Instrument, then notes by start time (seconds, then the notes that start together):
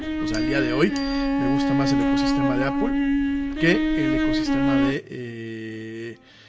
viola
0.00 D#4
0.89 C#4
3.56 D#4
4.46 C#4